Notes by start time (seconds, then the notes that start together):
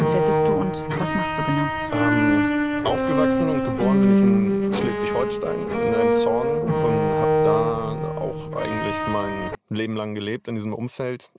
0.00 D#3
0.97 D#4
1.90 D4
2.88 C4
3.78 G3
4.78 G#3
5.73 A#3
6.68 D#3
8.58 D#4